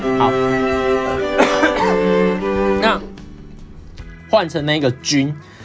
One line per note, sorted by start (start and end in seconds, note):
0.00 0.60 C3
0.00 1.19 C4
0.00 1.78 G4
0.00 1.19 E5
0.60 1.19 C4
1.19 1.79 B3
1.19 2.98 D4
1.19 1.79 D5
1.78 2.39 F#3
1.78 2.37 A4
1.78 2.38 C5
2.39 2.99 G3
2.39 2.99 G4
2.39 3.00 B4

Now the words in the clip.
好。那换成那个军，